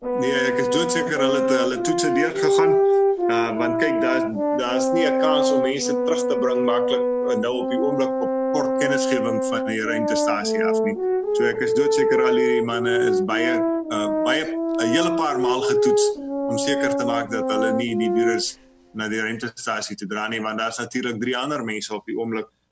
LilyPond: \new Staff \with { instrumentName = "horn" } { \time 4/4 \tempo 4 = 104 b2 c'4 f'4 | g'4. f'8 e'4. d'8 | c'2 b2~ | b4 c'2.~ |
c'4 d'4 a4 fis'8 gis'8 | a'2 fis'4 e'4 | dis'4 e'4. fis'8 gis'4 | cis'2 c'4 f'4 | }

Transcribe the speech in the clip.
Nee, ek is doodseker hulle het hulle toetse deur gegaan. Uh want kyk daar's daar's nie 'n kans om mense terug te bring maklik uh, nou op die oomblik op kort kennisgewing van die ruimtestasie af nie. So ek is doodseker al hierdie manne is baie uh baie 'n hele paar maal getoets om seker te maak dat hulle nie die virus na die ruimtestasie te dra nie want daar's natuurlik drie ander mense op die oomblik